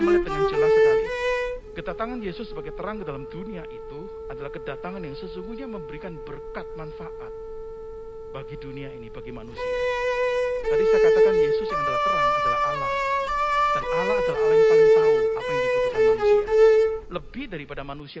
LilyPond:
\new Staff \with { instrumentName = "viola" } { \time 4/4 \tempo 4 = 113 f'8 g'8 a'4 b'4 a'4~ | a'1~ | a'1~ | a'1~ |
a'2 b'2 | a'2 d''2 | cis''4 d''4 b'4 a'4~ | a'4 b'4 a'8 gis'8 a'4 | }